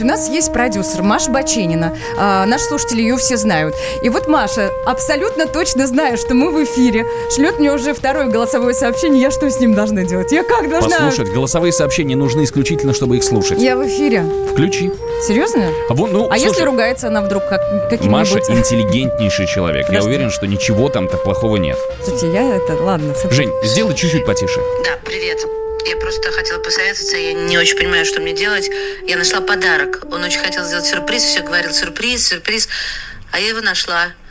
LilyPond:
\new Staff \with { instrumentName = "horn" } { \time 4/4 \tempo 4 = 60 dis'2 ais'4 c''4~ | c''2 ais'2 | c''2 ais'4. c''8 | ais'8 gis'8 g'2 ais'4 |
c''4 d''4 c''4 d''4~ | d''8 c''4. b'4 c''4 | b'4 a'2 g'4~ | g'4 fis'4 d'2 | }